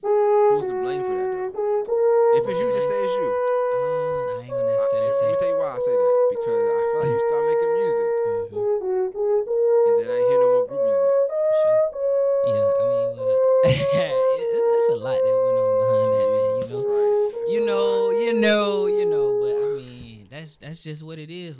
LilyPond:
\new Staff \with { instrumentName = "horn" } { \time 4/4 \tempo 4 = 97 gis'4 fis'4. gis'8 ais'4 | b'2.~ b'16 cis''8.~ | cis''4~ cis''16 b'4 ais'4.~ ais'16~ | ais'4.~ ais'16 gis'8 fis'8 gis'8 ais'8.~ |
ais'16 b'4 cis''4 dis''4 cis''8.~ | cis''4~ cis''16 c''4 cis''8 c''8 ais'8.~ | ais'16 c''2~ c''8. gis'4 | ais'2 gis'2 | }